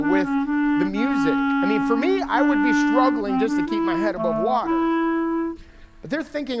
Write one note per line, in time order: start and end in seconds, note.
0.00 0.22 D4
0.22 0.44 C#4
0.44 0.90 D4
0.91 2.30 C#4
2.32 3.23 D4
3.23 3.46 C4
3.46 3.66 D4
3.66 4.12 E4
4.13 4.59 A3
4.63 5.55 E4